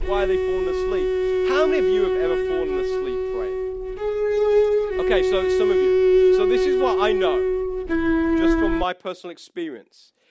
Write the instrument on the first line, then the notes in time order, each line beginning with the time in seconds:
viola
0.03 F#4
3.97 G#4
4.89 F#4
7.89 E4